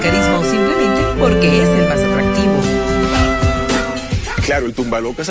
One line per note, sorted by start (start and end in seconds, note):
0.00 0.40 B3
0.00 0.40 D4
0.00 0.40 D5
0.00 0.38 F5
0.40 1.15 C4
0.40 1.88 C4
0.40 1.15 G4
0.40 1.16 E5
1.15 1.91 F3
1.15 1.89 A4
1.15 2.64 D5
1.88 2.68 G3
1.88 2.63 B3
1.88 4.14 G4
2.64 4.17 C3
2.64 3.37 C4
2.64 4.14 E5
3.37 4.12 B3